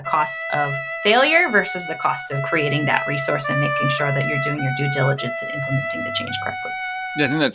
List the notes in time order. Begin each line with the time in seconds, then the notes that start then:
0.04 E5
1.16 F#5
2.31 E5
3.43 D5
3.98 E5
4.57 F#5
5.17 E5
6.27 F#5